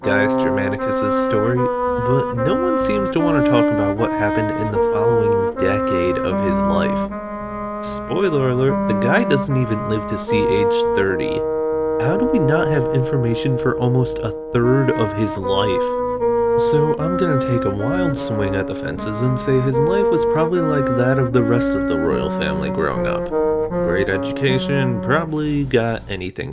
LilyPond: \new Staff \with { instrumentName = "bassoon" } { \time 4/4 \tempo 4 = 76 c4 c'4 b4 c'4 | d'4 dis'4 ais4 c'4 | g4 gis2 g4 | gis4 ais4 dis2~ |
dis2~ dis8 dis'4 b8~ | b8 ais4 c'4 cis'8 cis4 | gis4 ais4 c'4 cis'4 | fis4 f8 dis8 f8 cis8 fis4 | }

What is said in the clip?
Gaius Germanicus's story, but no one seems to want to talk about what happened in the following decade of his life. Spoiler alert, the guy doesn't even live to see age 30. How do we not have information for almost a third of his life? So I'm gonna take a wild swing at the fences and say his life was probably like that of the rest of the royal family growing up. Great education, probably got anything